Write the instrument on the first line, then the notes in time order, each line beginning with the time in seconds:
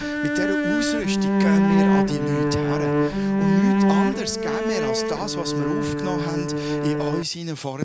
cello
0.00 D4
1.03 G3
2.07 D3
3.11 G3
4.12 A3
5.20 D3